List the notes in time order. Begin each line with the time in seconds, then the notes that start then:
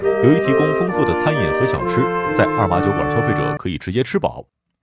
0.00 G3 A#3 G4 D#5
0.42 A3 C4
0.88 A#3 D4 F4 D5
1.33 D#4 G4
1.78 F3 F4 A4 C5
2.25 D#3
2.71 D3 F#4 D5